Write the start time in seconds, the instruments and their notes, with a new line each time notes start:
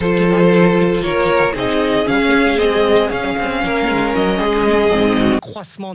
0.00 cello F3, viola F4, violin A4 C5
1.01 cello A#3, violin A#4 C#5
1.53 cello C4, viola D#4, violin G#4 D#5
2.05 viola C#4, cello C#4, violin F5
2.58 viola G#3, cello C4, violin D#5
3.09 cello C#4, viola C#4, violin F5
3.38 cello C4
3.64 cello A#3, violin A#4
3.87 cello G#3
4.15 cello F#3, violin D#5
4.39 cello G#3, violin G#4
4.89 cello G#2, viola C4
5.19 violin F#4